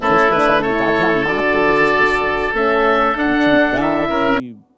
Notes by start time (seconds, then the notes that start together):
0.01 A3 C#4 E4 A4
0.31 D4 B4
0.61 E4 A4 C#5
1.25 D3 F#4 D5
2.53 A3 C#4 E5
3.14 D4 F#5
3.75 E4 E5
4.09 C#4 A#4